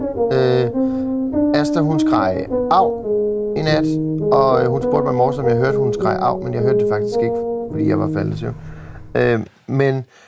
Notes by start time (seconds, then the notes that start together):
0.00 C#4
0.16 A#3
0.73 C4
1.32 D4
1.89 D#4
2.17 C#4
2.50 B3
2.78 A#3
3.03 G#3
3.67 D#3
4.20 G#3
4.50 A#3
4.80 B3
5.42 A#3
5.67 G#3
5.99 F#3
6.57 G#3
7.11 A#3
7.70 D#3